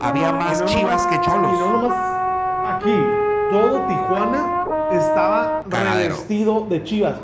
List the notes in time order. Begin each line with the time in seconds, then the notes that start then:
0.00 C#4
0.44 D#4
0.90 F4
1.87 F#4
2.81 G#4
3.73 F#4
4.19 F4
4.69 D#4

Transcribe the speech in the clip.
Había más no Chivas nomás- que Cholos. Y no nomás aquí. Todo Tijuana estaba revestido de Chivas.